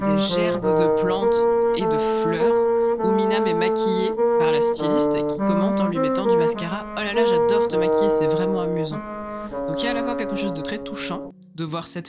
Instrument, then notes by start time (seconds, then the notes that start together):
bassoon
0.00 G3
0.29 F3
0.61 D#3
1.19 A#3
1.78 A3
2.37 A#3
2.97 A3
4.16 A#3
4.77 D3
5.37 G3
5.93 C4
6.23 A#3
6.53 G#3
7.12 A#3
7.69 D#3
8.91 G#3
9.50 C#3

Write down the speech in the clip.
des gerbes de plantes et de fleurs, où Minam est maquillée par la styliste qui commente en lui mettant du mascara Oh là là, j'adore te maquiller, c'est vraiment amusant. Donc il y a à la fois quelque chose de très touchant de voir cette